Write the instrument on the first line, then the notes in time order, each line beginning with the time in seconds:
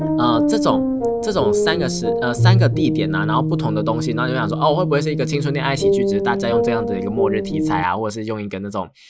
tuba
0.00 D#4
0.33 D4
0.68 C4
1.00 A#3
1.39 G#3
1.72 F3
2.03 A#3
2.37 A#2
2.71 D#3
5.80 G3
6.48 A#3
7.16 G3
7.49 D#3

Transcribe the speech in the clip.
呃，这种。这种三个时呃三个地点呐，然后不同的东西，然后就想说哦，会不会是一个青春恋爱喜剧？只是大家用这样的一个末日题材啊，或者是用一个那种